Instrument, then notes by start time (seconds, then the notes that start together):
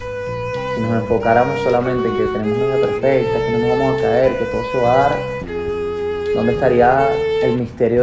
violin
0.00 B4
1.20 A#4
1.83 F#4
2.43 G#4
3.02 A4
4.23 B4
5.47 G#4
6.97 A4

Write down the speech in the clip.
Si nos enfocáramos solamente en que tenemos una vida perfecta, que no nos vamos a caer, que todo se va a dar, ¿Dónde estaría el misterio